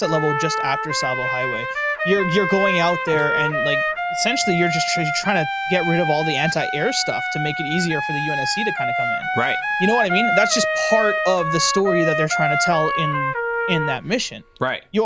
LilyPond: \new Staff \with { instrumentName = "trumpet" } { \time 4/4 \tempo 4 = 137 a'2 c''2 | d''8 dis''8 c''2 ais'4 | dis''4 f''2. | g''2. fis''4~ |
fis''2 gis''2 | f''4 fis''4 gis''4 f''4 | dis''2 cis''4 dis''4 | f''4 cis''4 c''8 ais'4. | }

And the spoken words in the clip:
that level just after Tsavo Highway? You're you're going out there and like essentially you're just tr- trying to get rid of all the anti-air stuff to make it easier for the UNSC to kind of come in. Right. You know what I mean? That's just part of the story that they're trying to tell in in that mission. Right. You're